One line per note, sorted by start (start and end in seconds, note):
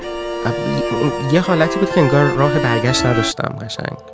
0.00 1.44 A#3
0.00 1.42 F4
0.00 1.42 D5
0.00 1.89 A#5
1.42 1.89 E4
1.42 1.90 G4
1.42 2.37 C5
1.89 2.36 F4
1.89 2.84 F4
1.89 2.36 A5
2.36 2.83 D4
2.36 2.86 D5
2.36 2.84 A#5
2.84 3.31 C#4
2.84 3.32 E4
2.84 3.32 E5
2.84 3.07 A5
3.07 3.31 G5